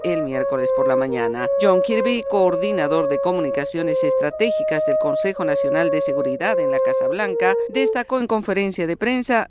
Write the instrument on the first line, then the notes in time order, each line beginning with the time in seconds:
horn
0.00 D#5
0.30 C#5
0.54 C5
1.08 A#4
1.37 C#5
1.88 C5
2.16 C#5
3.76 C5
4.30 D#5
5.33 C#5
6.38 C5
7.18 A#4
7.72 A4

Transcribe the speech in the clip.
el miércoles por la mañana. John Kirby, coordinador de comunicaciones estratégicas del Consejo Nacional de Seguridad en la Casa Blanca, destacó en conferencia de prensa